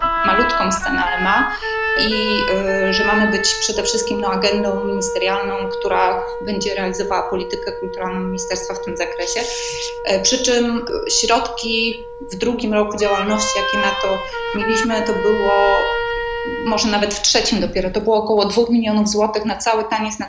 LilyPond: \new Staff \with { instrumentName = "oboe" } { \time 4/4 \tempo 4 = 113 e'4. fis'8 gis'4 a'4 | b'4 a'2 ais'4~ | ais'1~ | ais'1~ |
ais'1~ | ais'1~ | ais'8 dis''8 c''2 ais'8 a'8 | ais'1 | }